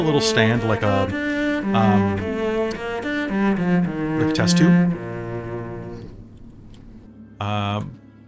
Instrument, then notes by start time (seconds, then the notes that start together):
cello
0.00 A3
0.56 A#3
0.82 C4
1.10 D4
1.62 G3
2.19 A3
2.75 A#3
3.03 D4
3.29 G3
3.57 F3
3.86 D#3
4.37 F3
4.93 A#2